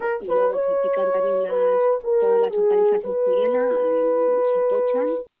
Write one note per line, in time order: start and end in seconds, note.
0.00 0.23 A#4
0.28 0.52 B4
0.52 1.49 C#5
1.49 1.99 B4
2.03 2.50 A#4
2.50 3.00 G#4
3.03 5.27 B4